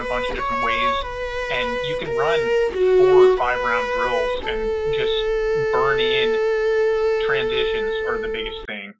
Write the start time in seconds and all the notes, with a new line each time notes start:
0.00 B4
0.38 C#5
1.01 B4
2.05 A#4
2.74 F#4
3.37 B4
4.42 A4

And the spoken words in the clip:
a bunch of different ways. And you can run four or five round drills and just burn in transitions are the biggest thing.